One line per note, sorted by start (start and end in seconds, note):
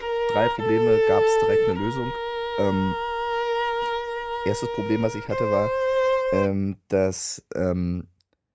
0.00 0.59 A#4
0.59 1.75 A4
1.75 5.28 A#4
5.30 6.47 C5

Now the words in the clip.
drei Probleme gab es direkt eine Lösung. Ähm, erstes Problem, was ich hatte, war, ähm, dass ähm,